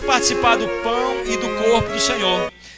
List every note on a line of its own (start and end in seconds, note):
0.00 0.31 C#4
0.00 0.92 F4
0.00 0.62 G#4
0.00 1.25 C#5
0.31 0.62 C4
0.62 1.24 A#3
0.62 1.25 A#4
0.92 1.54 F#4
1.24 1.87 G#3
1.24 1.88 C5
1.24 1.87 D#5
1.57 2.49 G#4
1.87 2.18 C#4
1.87 2.49 C#5
1.87 2.18 E5
2.18 2.49 B3
2.18 2.49 D#5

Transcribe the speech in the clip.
participar do pão e do corpo do Senhor,